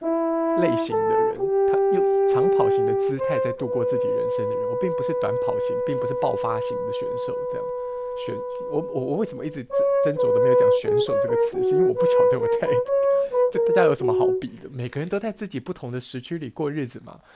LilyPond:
\new Staff \with { instrumentName = "horn" } { \time 4/4 \tempo 4 = 133 e'2 a'4 g'4~ | g'2. c''4 | b'1~ | b'1~ |
b'1~ | b'4. cis''4 b'4. | gis'8 cis''8 ais'8 fis'4 b'4 ais'8 | b'8 cis''4 b'8 ais'4 fis'4 | }